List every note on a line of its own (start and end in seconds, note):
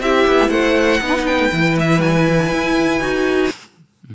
0.00 0.25 C4
0.00 1.01 E4
0.00 0.49 G4
0.00 0.49 E5
0.27 0.49 B3
0.49 1.00 A3
0.49 1.00 C5
0.49 1.25 F#5
1.00 1.51 B3
1.00 1.50 D#4
1.00 3.51 B4
1.26 1.76 G5
1.50 2.52 E3
1.50 3.00 E4
1.79 2.01 E5
2.01 3.51 G#5
2.52 3.00 E4
3.00 3.51 D#4
3.00 3.50 F#4